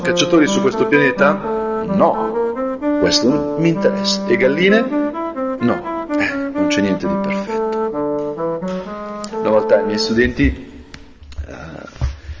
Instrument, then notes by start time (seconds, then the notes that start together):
bassoon
0.00 F3
0.44 G3
0.71 A3
0.91 B3
1.15 G3
1.42 A3
1.86 G3
2.12 A3
2.32 A#3
2.53 C4
2.81 D4
3.26 D3
3.73 G3
4.67 C4
4.89 D4
5.12 E4
5.34 C4
5.59 F4
5.83 E4
6.08 D4
6.27 C#4
6.53 D4
7.01 G3
7.46 A3
7.91 D3
8.35 E3
8.60 F#3
8.84 G#3
9.30 A3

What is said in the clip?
cacciatori su questo pianeta? No. Questo mi interessa. E galline? No. Eh, non c'è niente di perfetto. Una volta i miei studenti, uh,